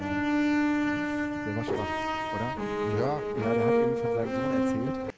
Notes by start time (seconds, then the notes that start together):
0.00 D4
1.74 D#4
2.57 G#3
3.41 A#3
4.25 C4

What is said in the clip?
ja. Der war schwach, oder? Der Ja. Hat, ja, der hat irgendwie von seinem Sohn erzählt,